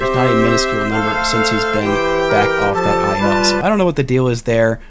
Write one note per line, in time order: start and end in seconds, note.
0.00 0.90 C4
0.00 0.89 G4
0.00 2.27 C5
0.00 0.91 E5
0.91 1.82 A3
0.91 1.81 A4
0.91 1.80 F5
1.80 2.73 E3
1.80 3.18 G4
1.80 2.71 G5
2.27 2.73 A#4
2.73 3.17 F3
2.73 3.19 A4
2.73 3.61 A5
3.17 3.61 G3
3.17 3.61 F4
3.17 3.61 B4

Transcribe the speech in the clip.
It's not a minuscule number since he's been back off that IL. So I don't know what the deal is there.